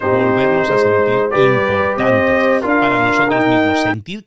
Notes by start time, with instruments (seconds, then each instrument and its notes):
0.00 tuba C4, trombone D#4, horn G4, trumpet C5
0.66 tuba G#3, horn C5
1.30 tuba G3, trombone G4, horn B4, trumpet D5
1.96 tuba C4, horn C5, trumpet D#5
2.61 tuba D4, trombone F4, horn A#4
2.68 trumpet F5
3.29 trombone D#4, tuba D#4, trumpet G5